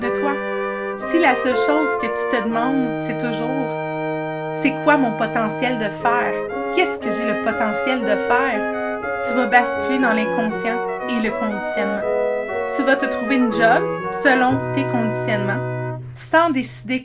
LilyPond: <<
  \new Staff \with { instrumentName = "trumpet" } { \time 4/4 \tempo 4 = 120 d''2 dis''4 f''4 | d''4 g''2.~ | g''1 | dis''4 f''4 dis''4 f''4 |
fis''4 gis''8 fis''8 f''4 fis''4 | gis''4 fis''8. e''16 dis''8 e''8 fis''4 | e''2 dis''4 cis''4~ | cis''4 b'2. | }
  \new Staff \with { instrumentName = "horn" } { \time 4/4 b'2 c''2 | ais'1~ | ais'1 | c''4 gis'4 dis''4 cis''4~ |
cis''4 dis''4 cis''2 | b'4 ais'4 b'8 cis''8 dis''4~ | dis''4 cis''4. b'4. | ais'4 fis'2. | }
  \new Staff \with { instrumentName = "trombone" } { \time 4/4 g'2. f'4~ | f'4 dis'2.~ | dis'1~ | dis'4 cis'4 gis'2 |
ais'4 gis'2 cis'4~ | cis'4 fis'4. e'8 dis'8 cis'8 | b4 fis'4. gis'16 a'16 gis'4 | fis'8 e'8 dis'2. | }
  \new Staff \with { instrumentName = "tuba" } { \time 4/4 g2 c'8 ais8 a4 | ais4 dis2.~ | dis1 | gis4 cis'4 c'4 cis'4 |
c'8 ais8 c'4 cis'8 b8 ais8 gis8 | fis8 f8 fis4 b4. ais8 | gis4 ais4 b4 e4 | fis4 b,2. | }
>>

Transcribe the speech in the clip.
de toi. Si la seule chose que tu te demandes, c'est toujours c'est quoi mon potentiel de faire? Qu'est-ce que j'ai le potentiel de faire? Tu vas basculer dans l'inconscient et le conditionnement. Tu vas te trouver une job selon tes conditionnements, sans décider